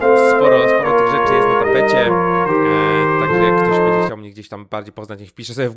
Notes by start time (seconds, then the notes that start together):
0.00 A3 C4 C5 F5
0.43 D#5
0.82 A#3 F4 A#4 C#5
1.23 G#3
1.63 G3 D#4 D#5
2.05 F3 F4 C#5
2.45 D#3 G4 C5
3.26 F3 F4 A4
3.69 D#4